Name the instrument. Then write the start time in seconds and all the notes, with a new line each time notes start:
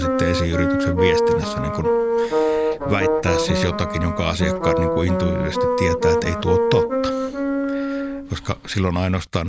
bassoon
0.00 C4
0.51 C#4
0.95 A#3
1.40 G#3
1.82 A#3
2.29 D#3
2.79 C#3
2.98 D#3
3.24 E3
3.46 F#3
3.68 G#3
4.39 F#3
4.59 E3
5.06 F#3
5.52 B3
6.00 A#3
6.22 G#3
6.44 A#3
6.88 C4
7.31 C#4